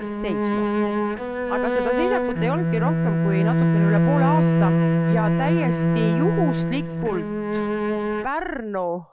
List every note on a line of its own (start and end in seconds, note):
0.00 1.17 G#3
1.17 2.34 B3
2.34 7.05 E3
7.07 8.25 G#3